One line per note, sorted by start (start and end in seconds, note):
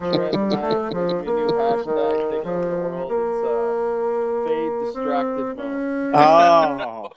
0.00 0.30 F3
0.32 0.60 G3
0.60 0.91 A3
0.92 1.23 F3
1.25 1.84 A#3
1.84 2.44 D#3
2.44 3.06 F3
3.08 4.93 A#3
4.93 5.55 C4
5.56 6.80 C#4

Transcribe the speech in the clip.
trend tonight. There's gonna be a new hashtag taking over the world. It's uh, fade distracted Mo. Oh,